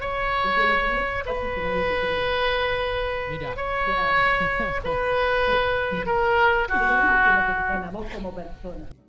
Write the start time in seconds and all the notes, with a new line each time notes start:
0.00 C#5
1.25 B4
3.56 C#5
4.84 B4
6.06 A#4
6.68 F#4